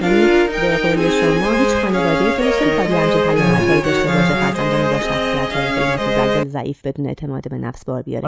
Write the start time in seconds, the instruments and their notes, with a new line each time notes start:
0.00 cello D4, viola F4, violin A#4 F5
0.46 cello D#4, viola D#4
0.53 violin G5
0.95 cello C4, violin G#4 G#5
1.41 cello G#3, viola G#4, violin C5
1.92 cello C#4, violin C#5 F5
2.38 cello A#3, viola A#4, violin D#5
2.64 cello D#3
2.84 cello G#3, viola G#4, violin C5
3.35 cello F3, violin C#5 G#5
3.58 cello C#3, viola F4
3.83 cello D#3, viola F#4, violin F#5
4.06 cello F3, viola G#4, violin F5
4.31 cello F#3
4.53 cello G#3, violin C5 D#5
5.02 cello C4, violin D#5
5.50 cello C#4, violin F5
5.74 violin C#5
5.97 cello G#3, violin C5 D#5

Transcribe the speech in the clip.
یعنی به قول شما هیچ خانواده ای دلش نمی‌خواد همچین پیامدهایی داشته باشه. فرزندانی با شخصیت های خیلی متزلزل ضعیف بدون اعتماد به نفس بار بیاره.